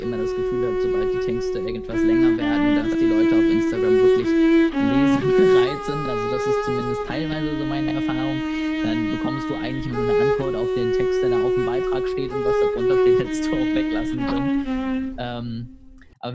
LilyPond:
\new Staff \with { instrumentName = "viola" } { \time 4/4 \tempo 4 = 127 fis'1 | e'4 d'4 e'2 | fis'4 e'4 cis'4 fis'4 | gis'2. dis'4~ |
dis'1~ | dis'4 gis'4 fis'2~ | fis'2 gis'4 fis'4 | dis'2 cis'4 c'4 | }